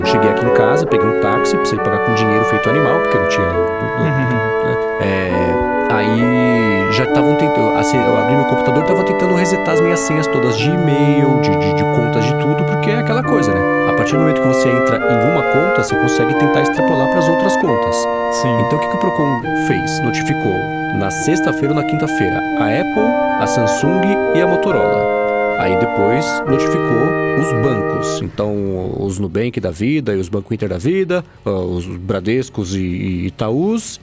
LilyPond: <<
  \new Staff \with { instrumentName = "trumpet" } { \time 4/4 \tempo 4 = 68 fis'4 cis''4 d''2 | cis''2 b'4 e''4 | fis''2 e''2 | fis''2. d''4 |
e''4 f''4 g''4 a''4 | ais''2 g''2~ | g''8 f''8 g''2. | f''2 dis''2 | }
  \new Staff \with { instrumentName = "horn" } { \time 4/4 cis'4 fis'4 a'4 b'4 | a'2 fis'8 gis'8 a'4~ | a'4 b'2 a'4~ | a'2. b'4 |
c''4 d''8 c''8 ais'4 c''4 | d''2 ais'2~ | ais'2 d''4 g'4 | c''4 ais'2. | }
  \new Staff \with { instrumentName = "trombone" } { \time 4/4 a8 b8 cis'4 fis'4 e'4~ | e'2 d'4 e'4 | d'2. cis'4 | d'2. f'4 |
g'4 gis'4 g'8 f'8 dis'4 | f'2 dis'2~ | dis'2 d'4 dis'4~ | dis'4 d'4 g'2 | }
  \new Staff \with { instrumentName = "tuba" } { \time 4/4 fis8 gis8 a8 gis8 fis4 gis4 | a2 b4 cis'4 | d'4 b4 g4 a4 | d2. d'4 |
c'4 ais4 dis'8 d'8 c'4 | ais2 dis2 | dis'4. d'8 c'8 b8 c'8 ais8 | gis4 ais4 dis2 | }
>>